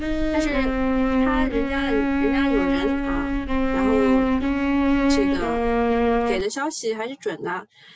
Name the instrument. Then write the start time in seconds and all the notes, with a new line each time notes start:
viola
0.00 D#4
0.51 C4
1.51 C#4
3.47 C4
4.41 C#4
5.41 A#3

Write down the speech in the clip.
但是它人家人家有人啊，然后这个给的消息还是准的。